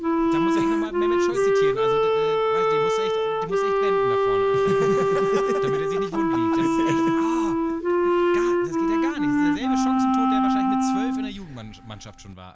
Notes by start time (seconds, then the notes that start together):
0.00 E4
0.90 F4
1.33 G4
1.74 A4
3.49 G4
6.11 E4
7.81 F4
8.68 E4
9.13 D4
9.58 C4